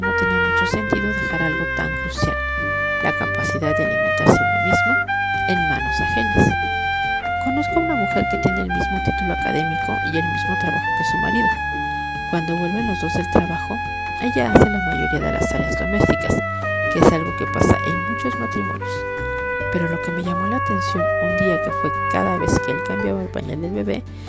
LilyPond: \new Staff \with { instrumentName = "trumpet" } { \time 4/4 \tempo 4 = 83 ais'4 c''2 d''4~ | d''4 dis''4 f''4 g''4 | gis''4 g''4 f''2 | g''2 gis''4 a''4 |
gis''1 | fis''4 e''2 dis''8 cis''8~ | cis''2 b'2 | cis''4 dis''4 cis''4 b'4 | }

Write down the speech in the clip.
no tenía mucho sentido dejar algo tan crucial, la capacidad de alimentarse a uno mismo, en manos ajenas. Conozco a una mujer que tiene el mismo título académico y el mismo trabajo que su marido. Cuando vuelven los dos del trabajo, ella hace la mayoría de las tareas domésticas, que es algo que pasa en muchos matrimonios. Pero lo que me llamó la atención un día que fue cada vez que él cambiaba el pañal del bebé,